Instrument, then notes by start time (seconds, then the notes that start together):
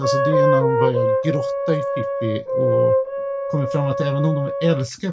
horn
0.01 C#5
0.31 C5
0.61 A#4
0.92 C5
1.22 C#5
2.45 C5
3.05 C#5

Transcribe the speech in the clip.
alltså, det är när de börjar grotta i Pippi och kommer fram att även om de älskar